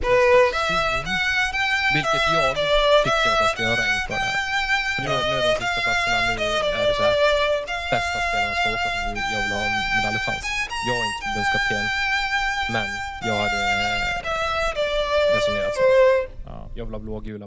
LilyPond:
\new Staff \with { instrumentName = "violin" } { \time 4/4 \tempo 4 = 118 b'4 e''4 fis''4 g''4 | e''4 d''4 e''4 fis''4 | g''2 dis''4 f''4~ | f''8 dis''8 d''2 f''4~ |
f''2 g''2~ | g''8 gis''8 ais''4 g''2~ | g''2 f''2 | e''4 d''2 c''4 | }